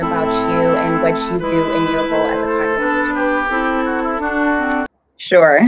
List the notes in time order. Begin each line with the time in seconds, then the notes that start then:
0.00 A2 C4 E4 A4
0.68 A3
1.39 G#3 E4 B4
2.08 A3 C5
2.46 A4
2.76 B3 D4 B4
3.14 G4
3.48 C4 E4 A4
3.85 F#4
4.03 E4
4.18 D4 F#4
4.57 C4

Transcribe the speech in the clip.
about you and what you do in your role as a cardiologist. Sure.